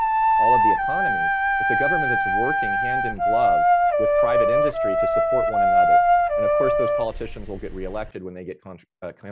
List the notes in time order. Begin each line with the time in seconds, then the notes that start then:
0.00 A5
0.77 G5
3.18 F5
3.91 D5
4.72 E5
5.50 F5
6.29 D5